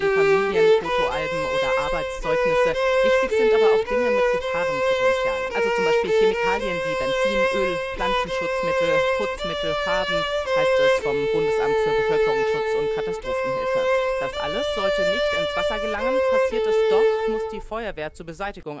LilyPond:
\new Staff \with { instrumentName = "violin" } { \time 4/4 \tempo 4 = 109 g'4 a'8 b'8 c''2 | b'4 c''4 a'4 b'4 | c''2 ais'4 a'8 ais'8 | c''2~ c''8 b'8 c''4~ |
c''4 d''2 c''4 | a'1 | c''2 d''2~ | d''4 c''4 a'2 | }